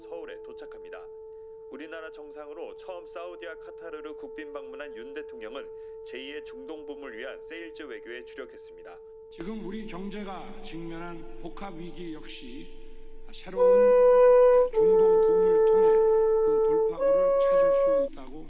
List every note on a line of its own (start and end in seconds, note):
0.00 13.55 A4
13.55 14.69 B4
14.73 16.97 A4
16.97 18.08 C#5